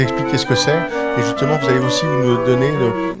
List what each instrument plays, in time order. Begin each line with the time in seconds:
0.00 bassoon C4, viola E4, saxophone A4, trumpet E5
0.24 trumpet F#5
0.44 bassoon B3, viola D4, saxophone B4, trumpet G5
0.67 saxophone E5
0.89 bassoon A#3, viola C#4, saxophone D5, trumpet F#5
1.35 bassoon G#3, viola B3, trumpet E5
1.57 bassoon A#3, viola C#4, saxophone C#5
1.78 bassoon B3, viola D4, trumpet D5
2.01 viola F#4, saxophone B4
2.26 bassoon E3, viola G4, trumpet C#5
2.48 viola C#4
2.70 bassoon F#3, viola F#4, saxophone A#4
2.94 viola E4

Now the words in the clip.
expliquer ce que c'est. Et justement, vous allez aussi nous donner